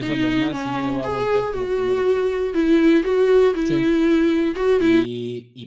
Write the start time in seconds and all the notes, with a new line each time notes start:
0.02 D#4
0.51 C#4
1.03 G#4
1.53 F#4
2.53 E4
3.03 F#4
3.54 E4
4.55 F#4
4.80 E4